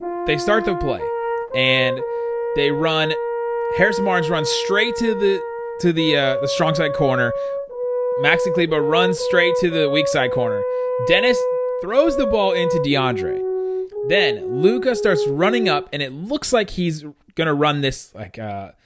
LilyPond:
\new Staff \with { instrumentName = "horn" } { \time 4/4 \tempo 4 = 121 f'2 ais'4 c''4 | ais'1~ | ais'1 | b'8 cis''2. b'8~ |
b'4. ais'4 b'4 cis''8~ | cis''8 b'2.~ b'8 | cis''4 b'4 fis'2 | gis'4 fis'4 gis'4 fis'4 | }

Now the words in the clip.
they start the play and they run. Harrison Barnes runs straight to the to the uh, the strong side corner Maxi Kleber runs straight to the weak side corner. Dennis throws the ball into DeAndre. Then Luka starts running up, and it looks like he's gonna run this like uh,